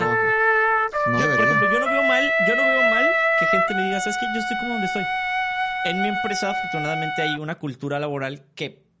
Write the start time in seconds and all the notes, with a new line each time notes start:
0.00 A4
0.92 D5
1.85 E5
3.68 F#5